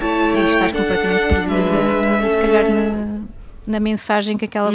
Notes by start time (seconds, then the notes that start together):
0.00 A3 E4 C#5 A5
0.35 G5
0.71 D4 A4 F#5
1.46 G#3 B4 E5
2.18 A3 C#4 A4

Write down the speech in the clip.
Hum. e estás completamente perdida, na- se calhar na, na mensagem que aquela Uhum.